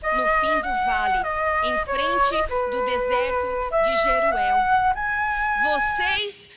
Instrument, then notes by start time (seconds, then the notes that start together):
flute
0.02 D#5
0.62 F#5
1.23 D#5
1.86 C#5
2.31 D#5
2.49 B4
3.71 E5
4.31 F#5
4.94 G#5